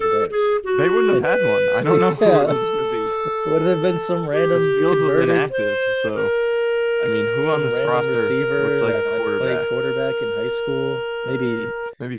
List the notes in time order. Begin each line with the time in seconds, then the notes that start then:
0.00 A4
0.29 G#4
0.63 F#4
1.22 B4
1.83 A4
2.17 G#4
2.45 A4
4.32 G4
5.49 C5
6.14 A#4